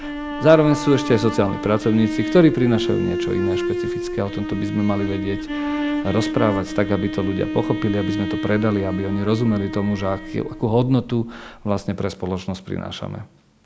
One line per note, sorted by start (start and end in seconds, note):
0.00 1.82 D4
1.82 2.42 D#4
2.42 4.24 F4
4.25 5.46 D#4
5.47 6.05 D4
6.05 6.34 D#4
6.34 6.64 D4
6.64 10.89 D#4